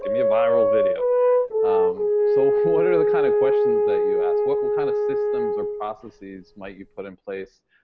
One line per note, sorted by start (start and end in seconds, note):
0.00 0.97 C#5
0.97 1.47 B4
1.50 1.95 A4
1.95 5.95 G#4